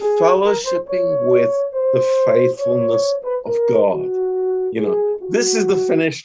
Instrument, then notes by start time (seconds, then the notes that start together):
horn
0.00 G#4
0.44 A#4
0.64 C5
0.86 C#5
1.72 C5
2.57 C#5
3.22 B4
3.46 A#4
3.90 F#4
4.75 G#4
5.21 F#4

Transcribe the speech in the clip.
fellowshipping with the faithfulness of God. You know, this is the finished